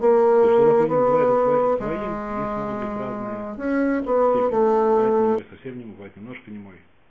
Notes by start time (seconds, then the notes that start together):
0.00 A#3
0.88 B3
1.79 G#3
3.57 C#4
4.05 B3
4.50 A3